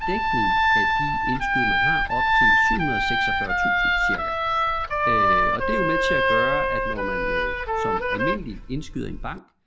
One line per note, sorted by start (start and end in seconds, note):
0.00 1.40 A5
1.40 2.09 G5
2.09 2.79 A5
2.79 3.48 G5
3.48 4.17 F5
4.17 4.87 E5
4.89 5.59 D5
5.59 6.96 C5
6.96 7.66 B4
7.66 8.00 A4
8.00 8.18 B4
8.18 8.36 C5